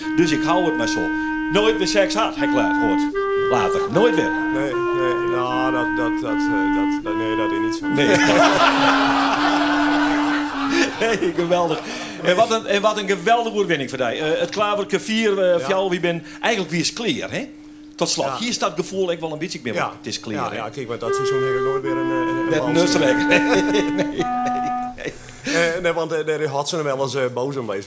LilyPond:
\new Staff \with { instrumentName = "clarinet" } { \time 4/4 \tempo 4 = 77 dis'2. d'4 | g'4 dis'4 f'4 dis'4 | d'4 e'4 d'4 cis'4 | d'4. cis'8 d'2~ |
d'1~ | d'1~ | d'2. g'4 | e'4 d'2 b4 | }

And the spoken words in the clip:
Dus ik hou het maar zo. Nooit weer seks had, heb ik laat gehoord. Later, nooit weer. Nee, nee, nou, dat, dat, dat, eh, dat, dat, nee, dat is niet zo. Nee. Nee, geweldig. En wat een, en wat een geweldige overwinning voor jou. Eh, het klaverke 4 uh, voor jou, wie ben eigenlijk wie is clear, hè? Tot slot, Ja. hier staat het gevoel ik wel een beetje meer. Ja, Het is clear. Ja, ja, kijk, want dat seizoen heb ik nooit weer een, eh, een, een Net nee, nee, nee. Eh, nee, want daar is Hudson wel eens boos om geweest.